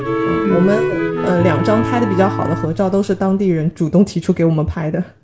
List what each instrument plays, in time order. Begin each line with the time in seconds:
0.00 tuba C#3, viola E4, clarinet A4, trumpet C#5
0.43 tuba D3, viola F#4, trumpet B4
0.67 clarinet F#4
0.90 tuba E3, viola E4, clarinet G#4
1.13 viola B3, trumpet A4
1.36 tuba A2, viola C#4, clarinet E4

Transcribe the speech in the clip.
嗯，我嗯，们呃两张拍的比较好的合照都是当地人主动提出给我们拍的。